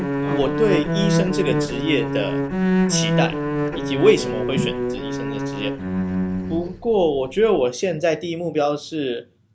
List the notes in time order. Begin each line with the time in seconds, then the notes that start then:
0.00 C#3
0.43 D3
0.86 E3
1.28 D3
1.70 C#3
2.50 F#3
2.90 E3
3.31 D3
3.75 C#3
4.15 B2
4.96 C#3
5.78 F#2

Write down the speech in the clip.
我对医生这个职业的期待，以及为什么我会选择医生的职业。不过，我觉得我现在第一目标是。